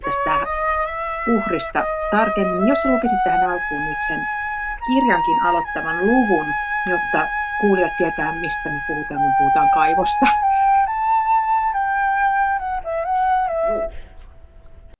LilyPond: \new Staff \with { instrumentName = "flute" } { \time 4/4 \tempo 4 = 138 cis''4 dis''4 e''2 | dis''2 e''4 fis''4 | gis''2. ais''4~ | ais''4 gis''2.~ |
gis''1~ | gis''4 g''2 gis''4 | g''4 a''2 g''4~ | g''4 fis''8 e''8 fis''4 e''4 | }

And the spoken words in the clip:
tästä uhrista tarkemmin. Jos sä lukisit tähän alkuun nyt sen kirjankin aloittavan luvun, jotta kuulijat tietää, mistä me puhutaan, kun puhutaan kaivosta. Juu.